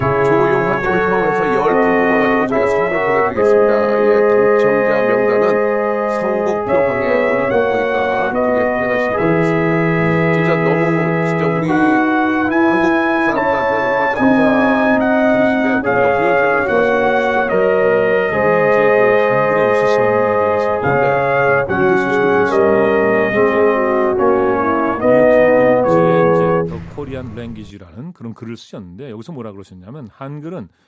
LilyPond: <<
  \new Staff \with { instrumentName = "trumpet" } { \time 4/4 \tempo 4 = 72 cis''2 dis''4 e''4 | dis''1 | e''4 fis''4 dis''4 e''4~ | e''2 fis''4 gis''4 |
a''4 gis''4 fis''4 f''4 | fis''4 dis''2.~ | dis''4 f''4 fis''4 dis''4~ | dis''4 cis''4 dis''4 cis''4 | }
  \new Staff \with { instrumentName = "horn" } { \time 4/4 gis'4 a'2 gis'8 ais'8 | c''1 | cis''2 b'2~ | b'1 |
cis''4 dis''2 cis''4~ | cis''2 c''2~ | c''4 cis''4 fis'8 gis'8 ais'4 | gis'8 fis'4 e'8 dis'4 gis'4 | }
  \new Staff \with { instrumentName = "trombone" } { \time 4/4 e'4 fis'2 e'8 fis'8 | gis'1~ | gis'4 fis'2 gis'4~ | gis'2 fis'4 e'4~ |
e'4 dis'2 gis'4 | fis'4 ais'4 gis'2~ | gis'2 cis'2 | c'4 cis'4 b2 | }
  \new Staff \with { instrumentName = "tuba" } { \time 4/4 cis4 fis4 c'4 cis'4 | gis1 | cis'8 b8 ais4 b4 e4~ | e2 dis'4 e'4 |
cis'4 c'2 cis'4 | ais4 fis4 gis2~ | gis4 cis4 fis4 g4 | gis4 ais4 b4 e4 | }
>>